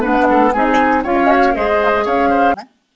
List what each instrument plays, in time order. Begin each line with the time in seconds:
0.00 bassoon B3, clarinet D4, oboe B4, flute F#5
0.29 oboe A4
0.52 bassoon C4, clarinet D#4, oboe G#4, flute G#5
1.03 bassoon C#4, clarinet F4, oboe C#5, flute F5
1.26 clarinet F#4
1.54 bassoon G#3, clarinet G#4, oboe C5, flute D#5
2.04 bassoon C#4, oboe C#5, flute F5
2.29 oboe C5